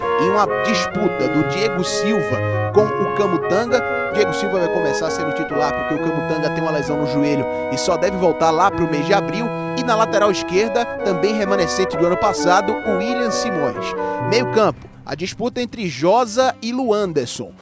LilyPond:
<<
  \new Staff \with { instrumentName = "trumpet" } { \time 4/4 \tempo 4 = 131 cis''4 dis''4 f''2 | dis''2 cis''4. dis''8 | f''4 fis''4 gis''4 fis''4 | dis''4 gis''2 fis''4~ |
fis''2. gis''4~ | gis''1 | fis''4 d''4 e''4 fis''4~ | fis''4 d''4 cis''8 b'4. | }
  \new Staff \with { instrumentName = "horn" } { \time 4/4 ais'4 c''4 cis''2~ | cis''4 c''4 gis'2 | cis''2 b'4 cis''4 | b'1~ |
b'1~ | b'2. cis''4~ | cis''4 b'4. a'4 b'8 | cis''4. b'8 ais'4 fis'4 | }
  \new Staff \with { instrumentName = "trombone" } { \time 4/4 f'4 fis'4 gis'2~ | gis'4. fis'8 f'4. fis'8 | gis'4 cis'4 dis'4 cis'4 | fis'4 e'2 dis'4~ |
dis'2. e'4~ | e'1 | cis'4 fis'4 e'4 d'4 | cis'8 fis'4. e'8 d'4. | }
  \new Staff \with { instrumentName = "tuba" } { \time 4/4 ais4 gis8 fis8 f8 dis8 cis4 | gis4 gis,4 cis2 | cis'8 b8 ais4 gis4 ais4 | b4 e2 b4~ |
b2. e4~ | e2 e'4 cis'4 | ais4 b4 cis'4 d'4 | ais4 b4 fis4 b,4 | }
>>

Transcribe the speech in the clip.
E uma disputa do Diego Silva com o Camutanga. Diego Silva vai começar sendo titular porque o Camutanga tem uma lesão no joelho e só deve voltar lá para o mês de abril. E na lateral esquerda, também remanescente do ano passado, o William Simões. Meio campo, a disputa entre Josa e Luanderson.